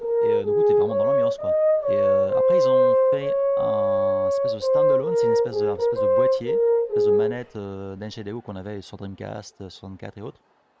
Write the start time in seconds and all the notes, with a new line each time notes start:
0.00 A#4
0.43 G#4
0.88 C#5
1.38 D#5
1.82 C#5
2.28 C5
3.20 C#5
4.60 C5
5.03 A#4
5.51 G#4
5.78 A#4
5.95 C5
6.45 A#4
6.89 G#4